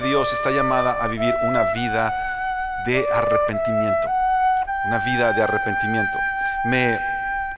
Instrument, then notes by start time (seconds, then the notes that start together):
flute
0.00 D5
1.16 E5
1.74 F#5
2.92 D5
3.51 E5
4.06 F#5
4.66 G5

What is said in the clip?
Dios está llamada a vivir una vida de arrepentimiento. Una vida de arrepentimiento. Me